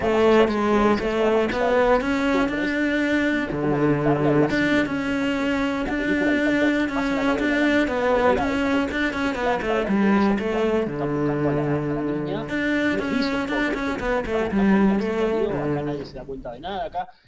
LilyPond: \new Staff \with { instrumentName = "cello" } { \time 4/4 \tempo 4 = 120 a4 gis4 a4 b4 | cis'4 d'2 d4~ | d4 d'8. cis'2 d'16~ | d'4.~ d'16 cis'4 d'4 b16~ |
b8. cis'4 d'8 cis'8 b8 a8 g16~ | g8. a4 d2~ d16~ | d4 d'4 cis'4 d'8 cis'8 | b8 a8 g4 a4 d4 | }